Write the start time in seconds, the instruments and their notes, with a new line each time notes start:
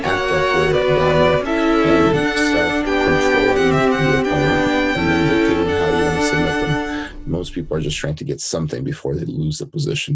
0.00 cello A#3, viola F#4, violin C#5 F#5
0.71 cello B3, violin B4 D5
1.40 cello C#4, violin A4 E5
1.46 viola E4
2.13 cello D4, viola D4, violin F#5
2.83 cello B3, violin G4 G5
3.55 viola C4, cello C4, violin F#5
3.71 violin E5
3.91 violin F#5
4.23 cello B3, viola D4, violin G5
4.95 cello C#4, viola E4, violin A4
5.65 cello D4, viola D4, violin F#5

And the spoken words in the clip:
Act like you're dominant and start controlling the opponent and then dictating how you want to submit them. Most people are just trying to get something before they lose the position.